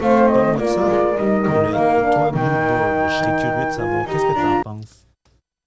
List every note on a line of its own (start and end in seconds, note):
0.00 0.58 A3
0.00 0.57 C4
0.00 0.55 C5
0.00 0.27 F5
0.27 0.56 D#5
0.55 0.87 A#3
0.55 1.15 F4
0.55 4.63 A#4
0.55 1.17 D5
0.88 1.17 G#3
1.17 1.46 G3
1.17 2.01 D#4
1.17 1.72 D#5
1.47 1.76 D#3
1.72 2.33 A#3
1.72 2.31 F5
2.01 2.30 D4
2.33 4.06 D#3
2.33 3.76 D#4
2.33 3.77 G5
3.76 4.05 F4
3.76 4.06 G#5
4.06 4.34 D#4
4.06 4.36 G4
4.06 4.63 A#5
4.34 4.63 D4
4.34 4.63 F4